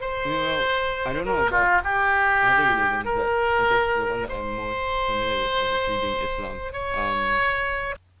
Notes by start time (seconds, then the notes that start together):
0.00 C5
1.25 A#4
1.51 F4
1.83 G4
3.04 A#4
4.28 C5
6.72 C#5